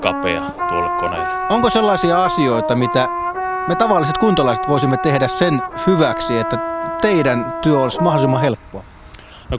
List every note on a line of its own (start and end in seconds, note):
0.00 0.56 C#4
0.58 1.14 F4
1.16 2.23 F#4
2.23 2.51 F4
2.51 2.79 D#4
2.80 3.34 F4
3.34 5.70 F#4
5.71 7.93 E4
7.95 8.51 D#4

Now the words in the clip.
kapea tuolle koneelle. Onko sellaisia asioita, mitä me tavalliset kuntalaiset voisimme tehdä sen hyväksi, että teidän työ olisi mahdollisimman helppoa? No